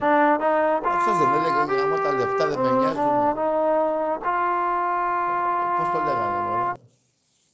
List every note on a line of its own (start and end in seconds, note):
0.00 0.40 D4
0.40 0.82 D#4
0.84 1.67 F4
1.67 2.52 G4
2.53 2.94 C4
2.94 3.35 D4
3.35 4.20 D#4
4.24 6.76 F4